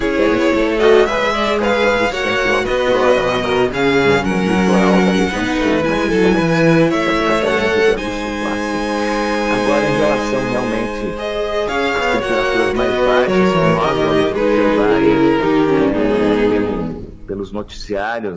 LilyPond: <<
  \new Staff \with { instrumentName = "violin" } { \time 4/4 \tempo 4 = 113 cis''4. dis''8 e''4 f''4 | fis''4 dis''2 f''4 | fis''2. gis''4~ | gis''4 e''4 fis''4 gis''4~ |
gis''1~ | gis''4 dis''4 f''4 fis''4 | dis''4 cis''4 dis''4 b'4 | ais'2 gis'2 | }
  \new Staff \with { instrumentName = "violin" } { \time 4/4 gis'4 a'4 b'8 d''8 b'4 | cis''4 b'4. ais'8 gis'4 | ais'2 b'4. a'8 | b'4 cis''2 c''4~ |
c''1~ | c''2 cis''2 | b'4 ais'2 gis'4~ | gis'4 g'4 dis'2 | }
  \new Staff \with { instrumentName = "viola" } { \time 4/4 e'4. fis'8 gis'2 | fis'2. cis'4~ | cis'2 dis'4 e'4~ | e'2 a'4 dis'4~ |
dis'1~ | dis'4 gis'2 fis'4~ | fis'2 g'4 dis'4 | e'4 dis'8 cis'8 b2 | }
  \new Staff \with { instrumentName = "cello" } { \time 4/4 cis'8 b8 a4 gis2 | ais4 b4 b,4 cis4 | fis2 b8 a8 gis8 fis8 | e4 a2 gis4~ |
gis1~ | gis2 cis'8 b8 ais4 | b4 fis8 e8 dis4 gis4 | cis4 dis4 gis,2 | }
>>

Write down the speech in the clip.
devem uh, ficar em torno dos 100 km por hora lá na, no, no, litoral da região sul, né? Uhum. principalmente Santa Catarina e Rio Grande do Sul, lá sim. Agora, em relação realmente às temperaturas mais baixas que nós vamos observar aí é, pelo, pelos noticiários,